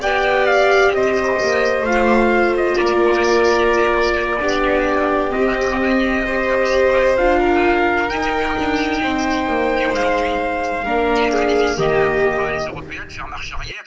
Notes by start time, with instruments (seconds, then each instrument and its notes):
0.00 double bass B3, viola G4, violin D5, trumpet G5
0.46 trumpet F5
0.91 double bass C4, violin C5, trumpet D#5
1.42 double bass A#3
1.81 double bass A3, viola F4, trumpet F5
2.57 trumpet D#5
2.77 double bass A#3, violin A#4, trumpet D5
4.39 double bass B3, viola D4, violin G4
5.30 viola C4, double bass C4, trumpet D#5
6.24 viola G4, violin C5
7.17 double bass D4, viola F4, trumpet F5
7.39 violin A#4
8.09 double bass D#4, viola D#4, trumpet G5
8.58 double bass D4
9.02 double bass C4, violin C5
9.47 double bass A#3
9.94 double bass G#3, trumpet F5
10.84 double bass A#3, viola D4, violin A#4
11.30 violin G#4
11.77 double bass D#3, viola A#3, violin G4, trumpet D#5